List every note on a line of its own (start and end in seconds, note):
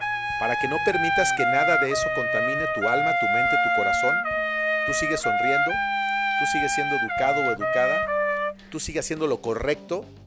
0.00 0.92 G#5
0.92 1.38 G5
1.38 1.85 F5
1.90 2.81 D#5
2.81 4.24 F5
4.24 5.19 D#5
5.23 5.69 F5
5.69 7.08 G5
7.08 7.56 F5
7.60 8.07 D#5
8.07 8.54 D5